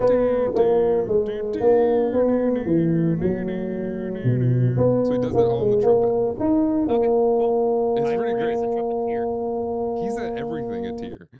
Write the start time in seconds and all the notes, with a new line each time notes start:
0.00 B3
0.55 A#3
1.07 G#3
1.60 A#3
2.12 B3
2.65 E3
3.21 F#3
4.23 B2
4.77 B3
5.33 A#3
5.59 G#3
5.82 A#3
6.39 D#4
6.87 A#3